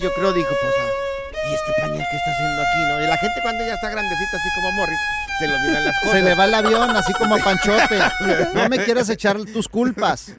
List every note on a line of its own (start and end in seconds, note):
0.00 1.32 C#5
1.33 1.98 D#5
1.98 3.96 F5
3.96 5.27 G#5
5.27 6.58 G5
6.58 8.55 F#5